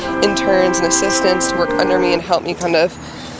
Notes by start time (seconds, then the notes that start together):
0.00 C3 E4 G4 C5
1.10 C4
1.65 A#3 D4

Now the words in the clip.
interns and assistants to work under me and help me kind of